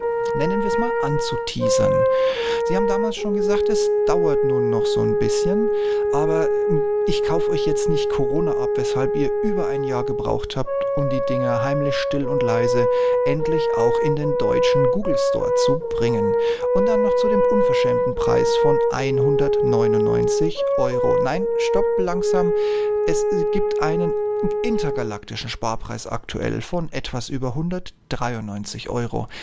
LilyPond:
\new Staff \with { instrumentName = "horn" } { \time 4/4 \tempo 4 = 76 ais'2 c''4 ais'4 | gis'1~ | gis'1~ | gis'4. cis''2 b'8~ |
b'4 ais'4 b'4 cis''8 b'8 | ais'4 b'2 ais'4 | gis'2 cis''8 b'8 ais'4 | gis'1 | }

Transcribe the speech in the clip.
nennen wir es mal, anzuteasern. Sie haben damals schon gesagt, es dauert nun noch so ein bisschen, aber ähm, ich kaufe euch jetzt nicht Corona ab, weshalb ihr über ein Jahr gebraucht habt, um die Dinger heimlich still und leise endlich auch in den deutschen Google Store zu bringen. Und dann noch zu dem unverschämten Preis von 199 Euro. Nein, stopp langsam. Es gibt einen intergalaktischen Sparpreis aktuell von etwas über 193 Euro.